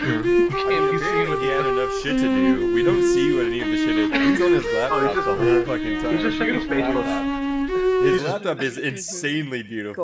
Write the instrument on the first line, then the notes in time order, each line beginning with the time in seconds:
viola
0.00 D#4
0.23 F4
0.51 G4
1.02 G#4
1.26 G4
2.07 C4
2.56 F4
3.60 D#4
4.10 C#4
4.36 F4
4.63 A#4
4.87 G#4
5.15 G4
5.39 F4
5.65 D#4
6.67 C#4
7.68 F#4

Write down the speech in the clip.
You can't mean, be seen apparently with he you. had enough shit to do. We don't see what any of the shit is. He's on his oh, laptop just- the whole fucking Yeah. time. He's just checking Beautiful Facebook. His laptop is insanely beautiful.